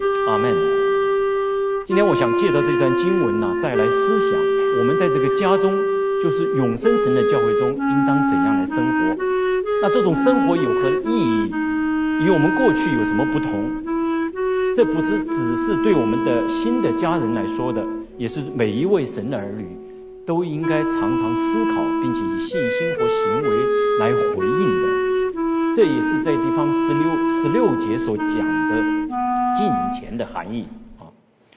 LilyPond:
\new Staff \with { instrumentName = "clarinet" } { \time 4/4 \tempo 4 = 64 g'2 f'2 | g'2.~ g'16 gis'8.~ | gis'16 cis'4 dis'8 fis'8 gis'8 cis'8 fis'8 e'16~ | e'16 dis'2~ dis'8 e'8 fis'8 dis'16~ |
dis'16 e'2. fis'8.~ | fis'2 e'2 | b'8 a'8 gis'4 fis'4 e'8 dis'8 | e'2 dis'4 b4 | }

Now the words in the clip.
阿门。今天我想借着这段经文呢，再来思想我们在这个家中，就是永生神的教会中，应当怎样来生活？那这种生活有何意义？与我们过去有什么不同？这不是只是对我们的新的家人来说的。也是每一位神的儿女都应该常常思考，并且以信心和行为来回应的。这也是在地方十六十六节所讲的敬虔的含义啊。